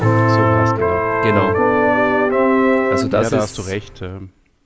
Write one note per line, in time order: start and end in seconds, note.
0.00 0.75 A2
0.00 0.79 C4
0.00 0.77 E4
0.00 0.77 A4
0.75 1.52 A3
0.75 1.55 E4
0.75 1.92 A4
0.75 1.53 C5
1.53 2.32 B3
1.53 2.29 D4
1.53 2.30 D5
1.93 3.08 G4
2.29 3.05 C4
2.29 3.09 C4
2.29 3.07 E5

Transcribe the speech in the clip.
So war es, genau. Genau. Mhm. Also das ja, da ist, hast du recht. Ähm.